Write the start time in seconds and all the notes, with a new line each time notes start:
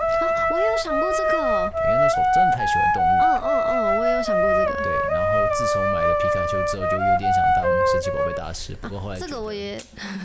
0.00 E5
0.85 D#5
1.73 E5
2.13 F#5
2.57 G#5
2.96 F#5
3.41 E5
4.25 D#5
4.66 C#5
5.08 D#5
5.49 D5
6.78 D#5
6.98 F5
7.20 F#5
7.62 C5
8.02 C#5